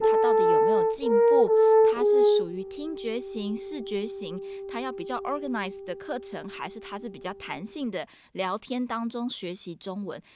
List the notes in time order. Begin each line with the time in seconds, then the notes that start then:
0.00 A4
1.01 A#4
1.46 A4
1.96 G#4
2.45 G4